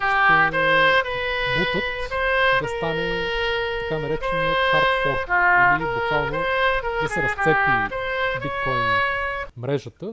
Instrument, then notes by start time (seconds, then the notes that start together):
oboe
0.00 G4
0.52 C5
1.04 B4
2.10 C5
2.62 A#4
4.21 C5
5.27 F4
5.79 A#4
6.32 C5
6.82 A#4
7.09 G#4
7.36 G4
7.90 C5
8.40 C#5